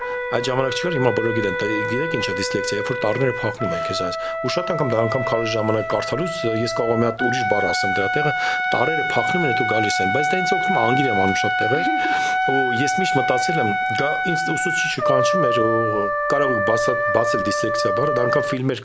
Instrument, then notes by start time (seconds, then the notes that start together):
trumpet
0.00 B4
3.58 E5
7.18 F#5
14.98 D5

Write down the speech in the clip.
այդ ժամանակ չկար, հիմա բոլորը գիտեն, գիտեք ինչա դիսլեկցիա, երբ որ տառները փոխնում են քեզ այս։ Ու շատ անգամ դա անգամ քարոզ ժամանակ կարդալուց ես կարող եմ մի հատ ուրիշ բառ ասեմ դրա տեղը, տառերը փոխնում են, հետո գալիս են, բայց դա ինձ օգնում է անգիր եմ անում շատ տեղեր։ Ու ես միշտ մտածել եմ, գա ինձ ուսուցիչը կանչում էր ու կարող եք բացած բացել դիսլեկցիա բառը, դա անգամ ֆիլմեր